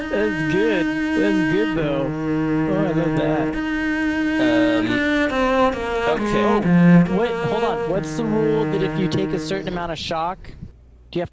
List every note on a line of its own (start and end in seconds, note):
0.00 1.76 D#4
1.80 3.53 D#3
3.53 4.86 D#4
4.87 5.30 D4
5.30 5.73 C4
5.73 6.17 A#3
6.18 6.62 G#3
6.63 7.06 F3
7.06 7.94 A#3
7.94 9.71 D#3